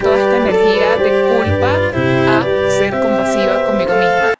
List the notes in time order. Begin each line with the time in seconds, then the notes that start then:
0.00 G3 G4 B4 D5
0.46 F#3 A4
0.73 B4
0.97 G3 G4 C5
1.44 G2 B4
1.70 F4
1.92 C3 E4 G4 C5
2.40 G3 G4 B4 D5
2.90 C4 C5 E5
3.39 B3
3.87 A3 A4 F5